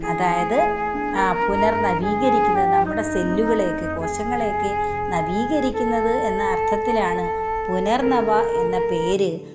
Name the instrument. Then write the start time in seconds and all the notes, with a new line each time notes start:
flute
0.02 G#4
1.14 A#4
2.02 G#4
2.55 G4
2.85 D#4
4.00 G#4
5.73 A4
8.00 A#4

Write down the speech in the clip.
അതായത് പുനർനവീകരിക്കുന്നത് നമ്മുടെ സെല്ലുകളെയൊക്കെ കോശങ്ങളെയൊക്കെ നവീകരിക്കുന്നത് എന്ന അർത്ഥത്തിലാണ് പുനർനവ എന്ന പേര്